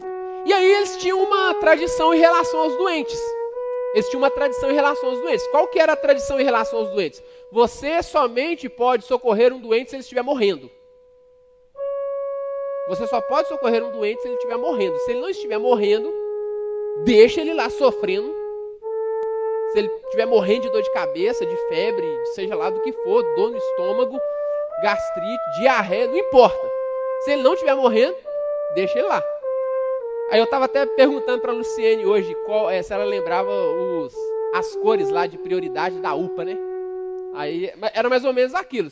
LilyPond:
\new Staff \with { instrumentName = "horn" } { \time 4/4 \tempo 4 = 51 fis'4 gis'8 b'4 ais'8 b'4~ | b'4 cis''4 b'2~ | b'2 cis''2 | b'4 gis'2. |
a'4 c''4 ais'4 a'8 ais'8 | c''8 d''8 e''4 c''2 | d''4 c''8 ais'8 a'2 | b'4 a'8 g'8 fis'2 | }